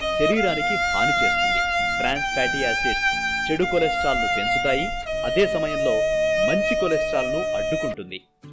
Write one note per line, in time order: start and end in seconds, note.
0.00 0.35 D#5
0.35 2.14 F5
2.14 3.59 G5
3.61 5.05 F5
5.05 7.94 D#5